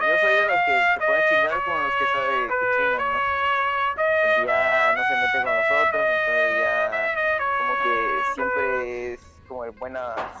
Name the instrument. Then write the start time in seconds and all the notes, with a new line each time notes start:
trumpet
0.00 D#5
0.49 F5
0.99 D#5
1.50 C#5
2.49 B4
2.98 C#5
3.97 D#5
4.47 E5
4.95 F#5
5.45 E5
5.91 D#5
6.91 E5
7.16 D#5
7.39 C#5
8.38 B4